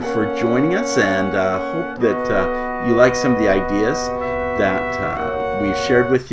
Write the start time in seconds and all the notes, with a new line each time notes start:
0.00 A#3 C#4 C#5 F#5
1.97 B3 F#4 B4 D#5
4.20 E5
5.16 A#3 C#5 F#5